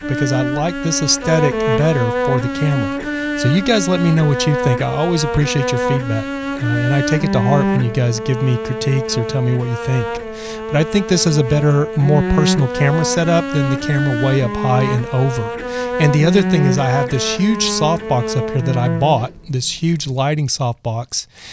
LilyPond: \new Staff \with { instrumentName = "cello" } { \time 4/4 \tempo 4 = 100 d'4 cis'4 b8 a8 b4 | cis'4 d'4 cis'4 b4 | ais4 b4 cis'4 d'4 | g4 a2. |
ais4 a2. | fis4 b4 cis'4 d'4 | gis4 ais4 b4 fis4 | b8 a8 gis4 a4 e4 | }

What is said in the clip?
because I like this aesthetic better for the camera. So you guys let me know what you think. I always appreciate your feedback. Uh, and I take it to heart when you guys give me critiques or tell me what you think. But I think this is a better, more personal camera setup than the camera way up high and over. And the other thing is, I have this huge softbox up here that I bought, this huge lighting softbox.